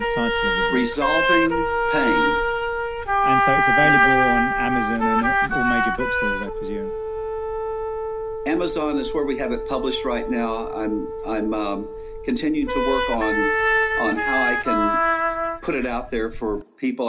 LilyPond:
\new Staff \with { instrumentName = "oboe" } { \time 4/4 \tempo 4 = 123 ais'2 c''4 ais'4~ | ais'2~ ais'16 g'4.~ g'16~ | g'2~ g'16 a'8 g'8 fis'8.~ | fis'16 b'4 a'2~ a'8.~ |
a'1~ | a'1~ | a'2 b'4 a'4~ | a'4 gis'4 e'2 | }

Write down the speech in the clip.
the title of the book. Resolving Pain. And so it's available on Amazon and all major bookstores, I presume. Amazon is where we have it published right now. I'm I'm um, continuing to work on on how I can put it out there for people.